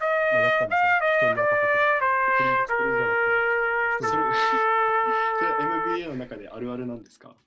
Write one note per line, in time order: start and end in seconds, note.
0.00 0.67 D#5
0.70 1.00 F5
1.00 1.34 D#5
1.36 2.00 D5
2.00 2.67 C5
2.69 4.02 A#4
4.02 6.02 A4